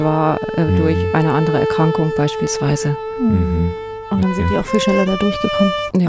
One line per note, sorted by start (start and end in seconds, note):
0.00 4.21 A4
4.21 4.63 B4
4.66 5.06 C5
5.06 5.90 D5